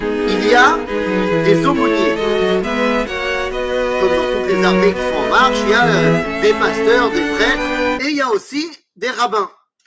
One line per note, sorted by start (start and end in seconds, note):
0.00 0.20 G#3
0.00 0.86 B3
0.00 0.86 D#4
0.00 0.85 G#4
0.21 0.42 A#3
0.42 0.64 B3
0.66 0.88 A#3
0.85 1.06 G#3
0.85 1.30 D#4
0.85 1.74 G#4
0.85 1.73 B4
1.06 1.28 F#3
1.30 1.74 E3
1.30 2.18 E4
1.75 2.18 A3
1.75 2.62 A4
1.75 2.16 C#5
2.16 2.40 G#3
2.16 2.62 F#4
2.16 2.59 D#5
2.40 2.61 F#3
2.61 3.05 G#3
2.61 3.05 B3
2.61 3.06 B4
2.61 3.06 E5
3.06 3.50 A#3
3.06 5.36 F#4
3.06 3.52 C#5
3.06 3.50 F#5
3.50 4.48 B3
3.50 4.50 B4
3.50 4.47 D#5
4.47 4.92 F#3
4.47 4.94 A#4
4.47 4.91 C#5
4.92 5.14 B3
4.92 5.80 B4
4.92 5.37 D#5
5.14 5.36 A3
5.37 5.81 G#3
5.37 6.24 B3
5.37 7.11 E5
5.80 6.22 E3
5.80 6.24 G#4
6.22 7.10 A3
6.22 7.11 C#4
6.22 7.55 A4
7.11 7.33 D4
7.11 7.99 D4
7.11 7.55 F#5
7.33 7.55 C#4
7.55 7.99 B3
7.55 7.99 B4
7.55 7.99 G5